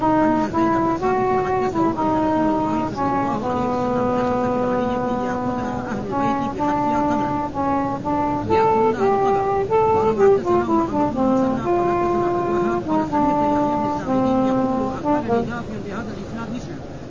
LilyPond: \new Staff \with { instrumentName = "saxophone" } { \time 4/4 \tempo 4 = 124 dis'4 e'4 fis'4. e'8 | dis'2 cis'4 b4~ | b1~ | b8 cis'4 d'2 cis'8~ |
cis'8 d'4 a'4 g'4. | a'4 g'8 f'8 e'8 d'8 c'4 | f'2~ f'8 dis'8 d'4~ | d'4 c'2 d'8 ais8 | }